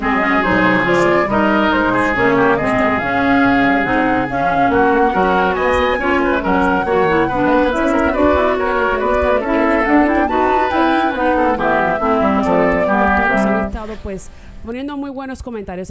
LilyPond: <<
  \new Staff \with { instrumentName = "flute" } { \time 4/4 \tempo 4 = 140 dis''4 c''4 d''4 dis''4 | c''4 cis''4 dis''4 f''4~ | f''4 fis''4 f''4 fis''4~ | fis''4 gis''2 fis''4~ |
fis''2 e''4 d''4 | cis''4 d''4 e''4 fis''8 g''8 | a''4 g''4 fis''4 e''4~ | e''4 d''2 e''4 | }
  \new Staff \with { instrumentName = "oboe" } { \time 4/4 gis'2. ais'4~ | ais'8 gis'4 g'8 gis'2~ | gis'2. fis'4 | ais'4 dis''4 cis''8 b'8 ais'4 |
cis''4 b'4. ais'8 b'4 | ais'4 b'4 a'2 | b'2~ b'8 a'8 g'4 | e'4 a'4 g'2 | }
  \new Staff \with { instrumentName = "clarinet" } { \time 4/4 c'8 cis'8 dis'4 f'4 dis'4~ | dis'4 cis'4 c'4 cis'4~ | cis'4 dis'4 cis'2 | fis'2 f'4 cis'4 |
fis'8 e'8 d'4 e'4 fis'4~ | fis'2 e'4 d'8 e'8 | fis'4 e'4 dis'4 b4 | c'2 b4 g4 | }
  \new Staff \with { instrumentName = "bassoon" } { \time 4/4 gis4 fis4 f4 g4 | gis4 ais4 gis4 cis'4~ | cis'4 c'4 cis'4 ais4 | fis4 b4 cis'4 fis4 |
ais4 b4 cis'4 d'8 e'8 | fis'4 b4 cis'4 d'4 | dis'4 e'4 b4 e4 | a8 g8 f4 g4 c4 | }
>>